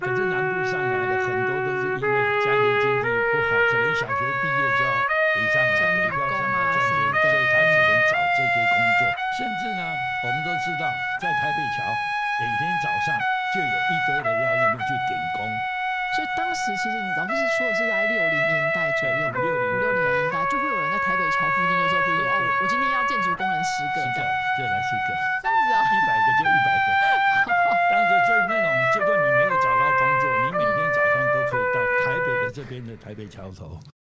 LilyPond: \new Staff \with { instrumentName = "trumpet" } { \time 4/4 \tempo 4 = 59 fis'2 gis'4 ais'4 | cis''4 dis''4 cis''4 dis''4 | f''4 fis''2 gis''4~ | gis''4 fis''4 e''8 fis''4.~ |
fis''4 e''2 b'4 | cis''2. fis''4~ | fis''4 a''4 g''4 f''4 | e''8 d''8 c''4 d''4 b'4 | }